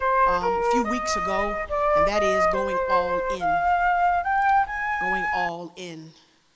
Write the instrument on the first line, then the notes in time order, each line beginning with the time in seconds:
flute
0.00 C5
0.41 A#4
0.84 D#5
1.68 D5
2.11 D#5
2.53 C5
3.39 F5
4.23 G5
4.66 G#5